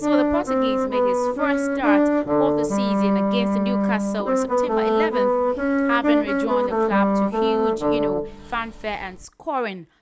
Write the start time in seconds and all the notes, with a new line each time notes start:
0.00 D4
0.45 C4
0.89 B3
1.35 C#4
1.82 D4
2.25 D3
2.68 G3
4.24 C4
4.48 B3
4.67 A3
5.10 B3
5.56 C#4
6.02 D4
6.25 C#4
6.46 B3
6.69 A3
6.90 G3
7.31 A3
7.79 D3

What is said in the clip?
So, the Portuguese made his first start of the season against Newcastle on September 11th having rejoined the club to huge, you know, fanfare and scoring